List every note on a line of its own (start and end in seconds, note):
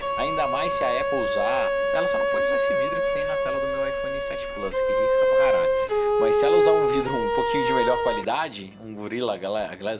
0.00 4.71 C#5
4.72 5.88 C5
5.88 7.05 G#4
7.05 8.23 A#4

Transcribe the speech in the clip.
ainda mais se a Apple usar, ela só não pode usar esse vidro que tem na tela do meu iPhone 7 Plus, que risca pra caralho. Mas se ela usar um vidro um pouquinho de melhor qualidade, um Gorilla Gla- Glass